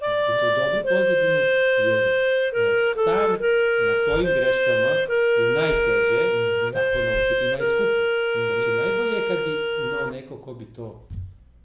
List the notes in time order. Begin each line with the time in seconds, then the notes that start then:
0.00 D5
0.84 C5
2.52 A#4
2.95 A4
3.39 A#4
4.23 C5
5.08 A#4
6.72 C5
7.58 A#4